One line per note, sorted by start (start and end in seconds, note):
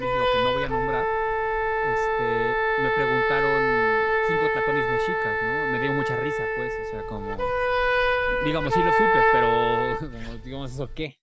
0.00 0.67 B4
0.69 7.36 A4
7.38 8.69 B4
8.69 10.03 A4